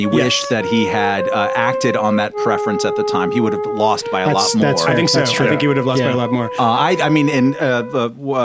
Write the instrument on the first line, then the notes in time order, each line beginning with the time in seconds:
saxophone
0.00 C#5
0.56 A#4
1.16 C5
2.30 G#4
4.00 A#4
4.61 B4